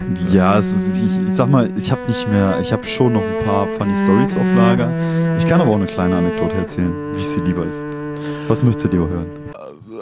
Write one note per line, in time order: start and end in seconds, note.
0.00 1.88 F#3
1.88 2.83 B3
2.84 3.80 A3
3.81 4.29 G3
4.30 4.77 F#3
4.77 5.72 E3
5.73 6.68 A3
6.68 9.53 D3